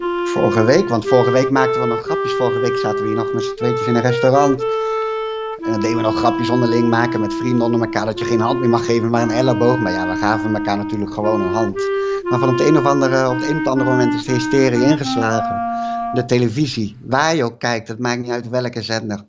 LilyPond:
\new Staff \with { instrumentName = "clarinet" } { \time 4/4 \tempo 4 = 118 f'2 g'4 a'4 | g'2. a'4 | ais'8 g'8 a'2 e'4~ | e'1 |
f'2 dis'2~ | dis'2 f'4 g'4 | f'2 dis'4 d'4 | dis'4 d'8 c'8 ais2 | }